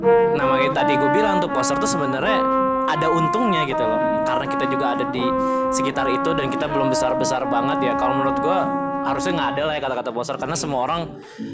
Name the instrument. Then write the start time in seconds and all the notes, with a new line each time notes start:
trombone
0.02 A#3
0.38 C4
0.76 D4
1.46 C#4
2.25 C4
2.93 F4
3.71 D#4
4.43 C#4
5.20 C4
5.93 C#4
6.67 D#4
7.40 C#4